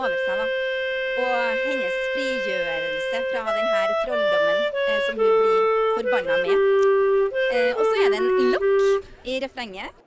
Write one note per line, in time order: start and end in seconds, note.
0.00 3.43 C5
3.44 4.08 E5
4.09 4.72 D5
4.72 5.15 C#5
5.16 6.01 A4
6.03 6.24 B4
6.24 6.46 C5
6.46 7.31 G4
7.31 7.53 C5
7.53 7.74 B4
7.75 7.95 A4
7.95 8.15 G4
8.15 8.58 F#4
8.58 9.00 G4